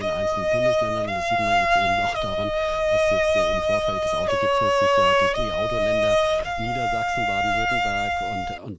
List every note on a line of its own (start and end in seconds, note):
0.00 1.07 D#5
1.07 2.14 F5
2.14 4.28 D#5
4.28 5.34 C#5
5.34 6.41 D#5
6.44 8.58 F5